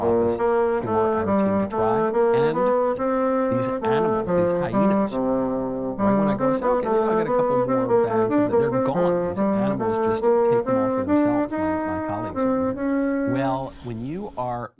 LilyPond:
\new Staff \with { instrumentName = "bassoon" } { \time 4/4 \tempo 4 = 141 ais,4 ais4 a4 g4 | a4 ais4 b4 c'4~ | c'4 a4 f4 g4 | c2 g4 c'8 b8 |
a4 b4 c'8 ais8 a8 d'8 | ais8 c'8 f4 g4 a4 | ais4 c'4 d'4 dis'4~ | dis'4 c'4 cis'2 | }